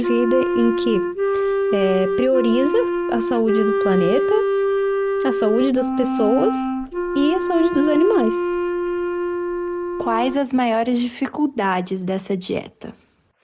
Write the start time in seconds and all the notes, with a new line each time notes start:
0.00 F4
1.14 G4
2.30 F4
3.44 G4
5.71 C4
6.91 F4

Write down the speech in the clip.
vida em que é, prioriza a saúde do planeta, a saúde das pessoas e a saúde dos animais. Quais as maiores dificuldades dessa dieta?